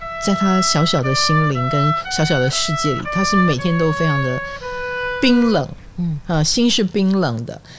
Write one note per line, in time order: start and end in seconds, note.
0.00 1.02 E5
1.02 1.53 D5
1.54 2.04 E5
2.04 2.51 F#5
2.51 3.02 E5
3.04 3.55 D5
3.57 4.59 C#5
4.61 5.62 B4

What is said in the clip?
在他小小的心灵跟小小的世界里，他是每天都非常的冰冷，嗯啊，心是冰冷的，